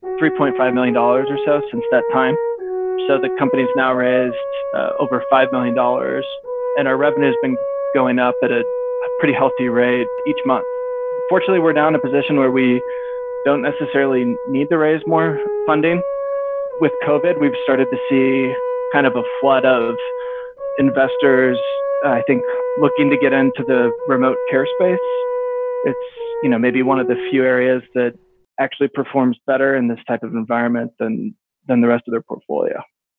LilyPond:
\new Staff \with { instrumentName = "horn" } { \time 4/4 \tempo 4 = 70 fis'4 gis'4 ais'4 fis'4 | b'8 dis''8 cis''2~ cis''8 b'8 | ais'8. cis''8. b'2~ b'8~ | b'1~ |
b'4. gis'4 cis''4 b'8~ | b'1 | cis''8 b'8 cis''4 b'4. ais'8 | b'2~ b'8 ais'8 fis'4 | }